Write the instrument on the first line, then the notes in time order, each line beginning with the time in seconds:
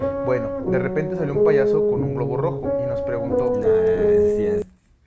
tuba
0.00 C#4
0.65 F#3
1.34 G#3
1.96 C#3
2.63 C#4
3.30 B3
3.63 A3
3.97 G#3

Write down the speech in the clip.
Bueno, de repente salió un payaso con un globo rojo y nos preguntó, Nah, sí, es-